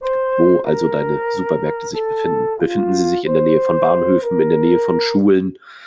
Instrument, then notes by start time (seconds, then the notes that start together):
horn
0.01 C5
0.65 A#4
1.93 A4
2.60 F4
3.25 C5
4.22 A#4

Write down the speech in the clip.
wo also deine Supermärkte sich befinden. Befinden sie sich in der Nähe von Bahnhöfen, in der Nähe von Schulen?